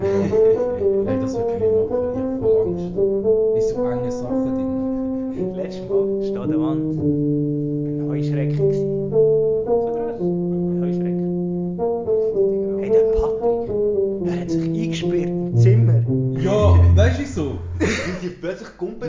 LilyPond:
\new Staff \with { instrumentName = "tuba" } { \time 4/4 \tempo 4 = 112 g8 a8 b8 g8 c'8 ais8 a8 b8 | c'8 a8 f8 g8 a4 b4 | c'2 fis4 g4 | dis4 d2. |
g4 a4 ais4 f4~ | f2 ais8 a8 g4 | a4 ais8 gis8 g8 f8 e4 | f4 ais,4 c4 f,4 | }